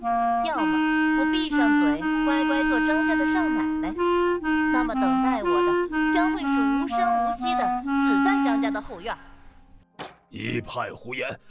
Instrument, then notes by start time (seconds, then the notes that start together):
clarinet
0.00 A#3
0.54 D#4
1.48 D4
1.98 D#4
3.95 F4
4.39 D#4
4.90 C4
5.41 F4
5.88 D#4
6.38 C#4
6.87 A#3
7.37 B3
7.82 C#4